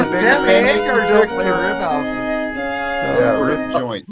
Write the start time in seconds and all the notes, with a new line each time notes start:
0.00 D#4 F#4 A#4 F#5
0.62 G#3 G#4 B4 F5
1.25 A#3 C#4 A#4 F#5
1.86 C4 D#4 G#4 D#5
2.54 C#4 F5
3.15 C4 D#4 D#5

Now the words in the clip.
houses. bigger Sammy venues Hagar don't play rib houses. So yeah, rib joints.